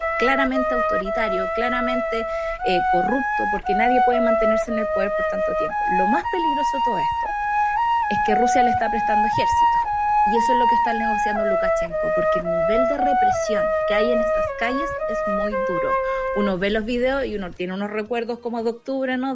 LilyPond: \new Staff \with { instrumentName = "flute" } { \time 4/4 \tempo 4 = 116 e''4 dis''4 e''2~ | e''4 fis''4 gis''4 fis''4 | e''4 dis''2 gis''4 | ais''2 gis''4 ais''8 gis''8 |
fis''4 gis''4 ais''4 gis''4 | ais''4 gis''4 e''4 dis''4 | e''4 fis''8. e''16 dis''2 | cis''4 dis''4 c''2 | }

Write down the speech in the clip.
claramente autoritario, claramente eh, corrupto, porque nadie puede mantenerse en el poder por tanto tiempo. Lo más peligroso de todo esto es que Rusia le está prestando ejército. Y eso es lo que está negociando Lukashenko, porque el nivel de represión que hay en esas calles es muy duro. Uno ve los videos y uno tiene unos recuerdos como de octubre, ¿no?